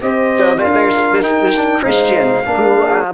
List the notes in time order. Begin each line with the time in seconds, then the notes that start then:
0.00 C4 G4 C5 D#5
0.58 D4 F4 A#4 F5
1.21 D#4 G5
1.56 D4
1.83 G#3 D#4 C5 F5
2.45 A#3 D4 A#4
2.74 G#4